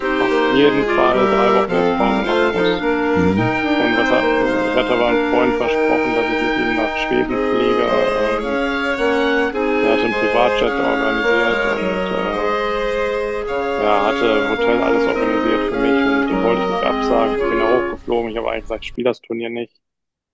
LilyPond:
<<
  \new Staff \with { instrumentName = "oboe" } { \time 4/4 \tempo 4 = 107 c''4. d''8 e''4 f''4~ | f''2 g''2 | f''2 g''2~ | g''4 dis''2 f''4 |
fis''4 gis''2 f''4~ | f''4 dis''2. | f''2. dis''4 | f''4 dis''2 cis''4 | }
  \new Staff \with { instrumentName = "violin" } { \time 4/4 g'4 gis'4 ais'4 a'8 ais'8 | c''8 a'8 ais'2 c''4~ | c''4 ais'2.~ | ais'4 gis'4 c''4 cis''4~ |
cis''4 gis'4 c''4 cis''4~ | cis''2 c''2 | cis''2 ais'4. gis'8~ | gis'4 ais'4 gis'2 | }
  \new Staff \with { instrumentName = "clarinet" } { \time 4/4 dis'4. f'8 g'4 c'4 | f'8 dis'8 d'4 dis'2~ | dis'4 d'4 dis'2~ | dis'2 gis'2 |
cis'4 dis'4 gis'2 | ais'2 gis'2~ | gis'2 cis'4 dis'4 | cis'4. c'16 ais16 c'4 f'4 | }
  \new Staff \with { instrumentName = "bassoon" } { \time 4/4 c'8 ais8 gis4 g4 f8 g8 | a8 f8 ais4 dis'8 d'8 c'8 ais8 | gis4 ais4 dis2 | dis'4 c'4 gis4 cis'4 |
ais4 c'4 gis4 cis'4 | ais8 gis8 fis4 gis2 | cis4 cis'4 ais4 c'4 | cis'4 fis4 gis4 cis4 | }
>>